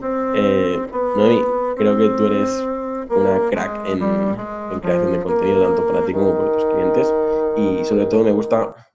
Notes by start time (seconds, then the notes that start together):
0.00 C4
0.92 B3
1.75 C4
3.08 A#3
3.54 G#3
3.99 G3
4.36 G#3
4.82 F3
5.26 A#3
6.10 D#3